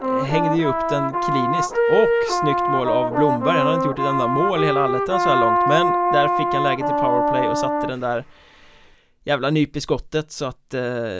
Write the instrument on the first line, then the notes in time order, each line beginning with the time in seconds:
trombone
0.00 C4
0.29 D4
0.58 E4
1.12 F4
1.73 A#4
2.28 F4
2.83 D#4
3.13 D4
3.39 C4
3.96 F4
4.55 G4
5.09 F4
6.79 D4